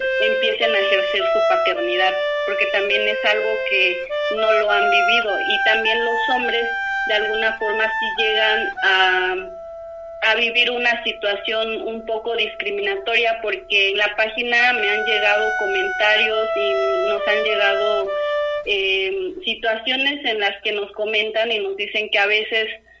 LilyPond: \new Staff \with { instrumentName = "clarinet" } { \time 4/4 \tempo 4 = 103 c''4 d''4 e''4 d''4~ | d''4 c''2 d''8 e''8 | f''4 g''4 a''4 g''4~ | g''4 a''4 g''4 fis''4 |
e''1~ | e''1~ | e''4 fis''2. | e''4. d''8 e''4 d''4 | }